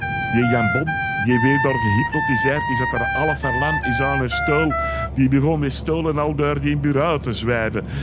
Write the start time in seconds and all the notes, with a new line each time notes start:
0.00 G5
0.41 F5
0.85 G5
1.29 A5
1.68 A#5
2.11 A5
2.54 A#5
2.95 G5
3.41 A5
3.82 G5
4.30 F5
4.69 E5